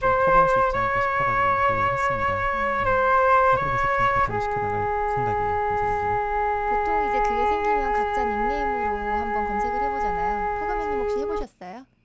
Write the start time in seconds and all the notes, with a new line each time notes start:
0.01 C5
0.72 C#5
2.85 C5
3.56 C#5
4.28 G#4